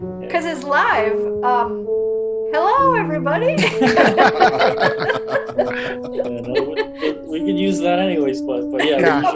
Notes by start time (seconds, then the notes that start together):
0.00 F#3
0.93 G#3
1.84 A3
2.77 E3
3.69 A3
5.55 B3
6.47 C#4
7.38 D4